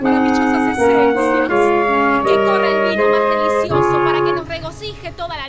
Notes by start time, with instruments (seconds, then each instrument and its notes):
0.00 tuba C4, clarinet D#4, saxophone G#4, trumpet F#5
0.77 tuba A#3, clarinet C#4, saxophone A#4
1.14 clarinet D#4, saxophone C5
1.47 tuba G#3, clarinet F4, saxophone C#5, trumpet F5
1.87 clarinet C#4
2.22 tuba G3, clarinet A#4, trumpet D#5
2.94 tuba G#3, clarinet G#4, saxophone C5
3.67 tuba C#3, clarinet F4, saxophone G#4, trumpet C#5